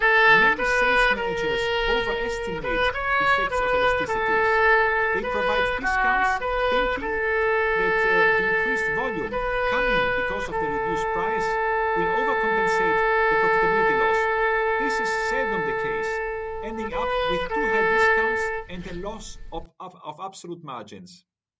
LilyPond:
\new Staff \with { instrumentName = "oboe" } { \time 4/4 \tempo 4 = 103 a'4 b'4 ais'2~ | ais'8 b'8 cis''4 b'4 a'4~ | a'4 b'4 fis'4 b'4 | a'1 |
b'2 a'2~ | a'1~ | a'1~ | a'4 b'4 a'2 | }